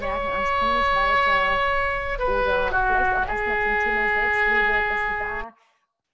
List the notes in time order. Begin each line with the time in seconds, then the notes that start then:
0.00 C#5
2.18 B4
2.71 F#4
3.27 G#4